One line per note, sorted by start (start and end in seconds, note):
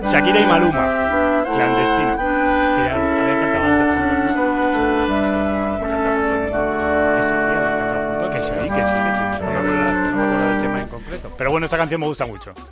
0.00 0.71 G3
0.00 0.73 D4
0.00 0.71 B4
0.00 0.73 G5
0.71 1.07 C4
0.71 1.09 C4
0.71 1.43 G4
0.71 1.44 E5
1.09 1.45 B3
1.09 1.45 D4
1.43 2.16 A3
1.43 2.18 E4
1.43 2.16 C5
1.43 2.16 F#5
2.16 2.88 B3
2.16 2.91 D4
2.16 2.91 B4
2.16 2.88 G5
2.88 3.60 C#4
2.88 3.63 E4
2.88 4.34 A4
2.88 3.60 E5
3.60 3.96 D4
3.60 5.78 D4
3.60 5.06 F#5
3.97 4.34 C#4
4.34 4.71 B3
4.34 5.79 B4
4.72 5.07 A3
5.07 5.79 G3
5.07 6.16 E5
5.78 6.50 A3
5.78 6.49 C#4
5.78 6.52 A4
6.16 9.93 D5
6.49 8.66 D3
6.49 8.66 A3
6.49 8.67 F#4
8.66 9.38 G3
8.66 9.40 A#3
8.66 9.40 G4
9.39 10.12 F#3
9.39 9.58 A3
9.39 10.13 A4
9.58 10.84 D4
9.93 10.11 C5
10.12 10.85 G3
10.12 10.89 G4
10.12 10.86 A#4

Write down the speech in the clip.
Shakira y Maluma. Clandestino. Que ya habían cantado antes juntos, ¿no? Seguro. Maluma canta con todo el mundo. Que sí, habían cantado juntos. Que sí, que sí, que digo No me, acuerdo, verdad. no me acuerdo del tema en concreto. Pero bueno, esta canción me gusta mucho.